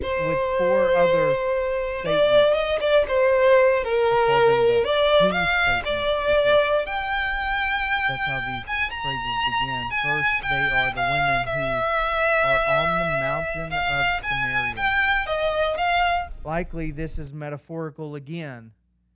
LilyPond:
\new Staff \with { instrumentName = "violin" } { \time 4/4 \tempo 4 = 118 c''1 | d''4 dis''8 d''8 c''4. ais'8~ | ais'4. d''4 f''4 d''8~ | d''4. g''2~ g''8~ |
g''4 gis''8 ais''2 gis''8~ | gis''8 g''4 f''4 e''4.~ | e''2. f''4 | gis''4 g''4 dis''4 f''4 | }